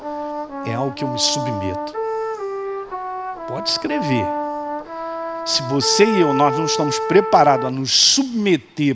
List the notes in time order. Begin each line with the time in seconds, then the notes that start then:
0.00 D4
0.48 C#4
0.96 D4
1.93 A4
2.38 G4
2.90 F#4
3.36 E4
3.87 D4
4.84 E4
5.80 A4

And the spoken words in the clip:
é algo que eu me submeto. Pode escrever. Se você e eu, nós não estamos preparados a nos submeter